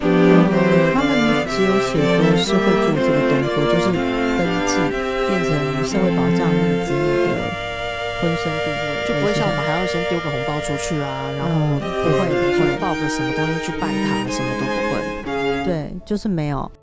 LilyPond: <<
  \new Staff \with { instrumentName = "violin" } { \time 4/4 \tempo 4 = 122 g'4 c''4 f''4 e''4 | d''8 e''16 f''16 e''4 c''4 d''4 | f''2 e''2 | f''1~ |
f''1~ | f''1 | dis''4 f''4 g''2 | ais''4 gis''2 f''4 | }
  \new Staff \with { instrumentName = "violin" } { \time 4/4 d'4 g'4 d''4 g'4 | a'4 g'4 f'2~ | f'4 g'2. | a'2 c''4 d''4~ |
d''1~ | d''1~ | d''8 c''4 ais'2~ ais'8~ | ais'4 c''2 gis'4 | }
  \new Staff \with { instrumentName = "viola" } { \time 4/4 b4 c'4. b8 c'4~ | c'4 ais4 c'4 ais4 | c'4 d'4 c'2~ | c'2 f'4 ais'4~ |
ais'1~ | ais'2.~ ais'8 gis'8 | g'4 f'4 dis'2~ | dis'2. cis'4 | }
  \new Staff \with { instrumentName = "cello" } { \time 4/4 f4 e4 d4 c4 | f4 g4 a4 ais4 | a4 b4 c'4 c4 | f2 a4 ais4~ |
ais1~ | ais1 | c'4 d'4 dis'2 | g4 gis2 cis4 | }
>>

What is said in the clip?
嗯、呃，他们只有写说是会做这个动作，就是登记变成社会保障那个子女的。婚生地位就不会像我们还要先丢个红包出去啊，然后、嗯、不会不会报个什么东西去拜堂，什么都不会。对，就是没有。